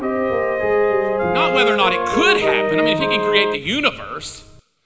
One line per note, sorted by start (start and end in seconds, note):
0.00 0.30 C4
0.00 0.59 G4
0.00 2.11 C5
0.00 1.18 D#5
0.30 0.60 A#3
0.59 0.89 G#3
0.59 1.79 G#4
0.89 1.19 G3
1.18 1.52 F3
1.18 1.78 F5
1.52 1.80 G#3
1.80 2.10 A#3
1.80 2.39 F4
1.80 2.40 C#5
2.10 2.41 G#3
2.10 2.24 A#4
2.24 2.38 G#4
2.38 2.67 G3
2.38 3.59 D#4
2.38 2.98 A#4
2.38 2.99 D#5
2.67 2.97 D#3
2.99 3.59 G#3
2.99 3.60 G#4
2.99 3.59 C5